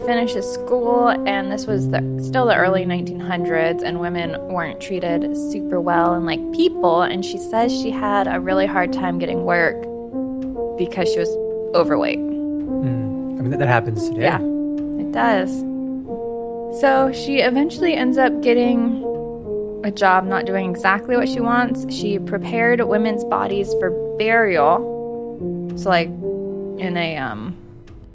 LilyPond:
\new Staff \with { instrumentName = "tuba" } { \time 4/4 \tempo 4 = 71 b4 c'4 c4 f4 | f'4 cis'4 d'4 e'4 | f'4 c'4 d'8 c'8 ais4 | c'8 ais8 a4 d'4 c'4 |
f'8 e'8 d'4 c'4 ais4~ | ais4 dis'8 d'8 c'8 ais8 gis4 | ais4 c'4 f4 ais4 | a4 ais4 f4 g4 | }